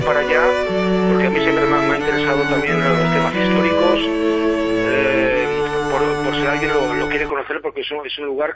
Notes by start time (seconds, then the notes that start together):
0.00 B3 F#4 B4 D5
0.65 F#3 A4
1.31 C#3 E4 E5
1.97 D3 D4 F#5
2.35 C#4
2.66 E3 B3 G#4 E5
3.00 A#4
3.32 F#3 E4 B4 D5
3.68 G#3
3.99 A3 A4 C#5
4.64 A2
5.30 D3 D4 F#5